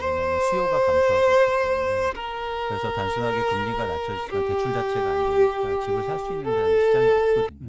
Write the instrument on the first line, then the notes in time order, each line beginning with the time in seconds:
violin
0.00 C5
2.15 A#4
4.29 G4
6.43 A4